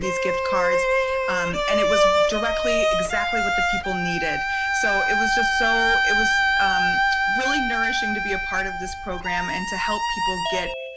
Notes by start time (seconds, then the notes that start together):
0.02 C5
1.53 D5
2.30 D#5
3.09 F5
3.83 G5
9.24 A#5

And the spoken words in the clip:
these gift cards. Um, and it was directly exactly what the people needed. So it was just so, it was um, really nourishing to be a part of this program and to help people get